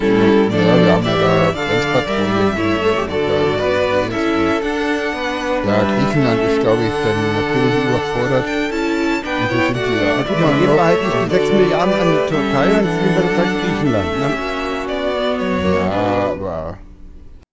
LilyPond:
<<
  \new Staff \with { instrumentName = "violin" } { \time 4/4 \tempo 4 = 117 a'4 d''4 e''4 f''4 | e''2 d''2 | e''4 fis''2 e''4~ | e''4 fis''2.~ |
fis''8 g''8 a''4 g''4 fis''4 | e''2 d''2 | e''4 fis''2 e''4~ | e''4 d''4 cis''4 b'4 | }
  \new Staff \with { instrumentName = "violin" } { \time 4/4 e'4 a'4 d''8 cis''8 d''4~ | d''4 cis''4 a'4 b'4 | a'2 b'2 | a'1~ |
a'2 b'8 cis''8 d''4~ | d''4 cis''4 a'4 b'4 | a'2.~ a'8. g'16 | fis'1 | }
  \new Staff \with { instrumentName = "viola" } { \time 4/4 cis'4 d'4 g'4 a'4 | ais'8 g'8 e'8 a'16 g'16 fis'2 | e'4 d'2. | cis'4 d'2.~ |
d'4 e'4 d'8 e'8 fis'8 d'8 | b'4 a'8 g'8 fis'4 g'4 | cis'4 d'2~ d'8 cis'8~ | cis'4. b4 ais8 d'4 | }
  \new Staff \with { instrumentName = "cello" } { \time 4/4 g4 f4 e4 d4 | g4 a4 d4 b4 | cis'4 d'4 b4 g4 | a4 d2. |
d'4 cis'4 b4 a4 | gis4 a4 d4 g8 a8 | g8 fis8 e4 fis8 g8 a4 | ais4 b4 fis4 b,4 | }
>>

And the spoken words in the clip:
Ja, naja, wir haben ja da Grenzpatrouillen im, äh, da in der Ägäis und ja, Griechenland ist, glaube ich, dann natürlich überfordert. Und das sind die ja. Na gut, dann geben wir halt nicht die und- 6 Milliarden an die Türkei, dann geben wir das halt Griechenland. Ne? Ja, aber.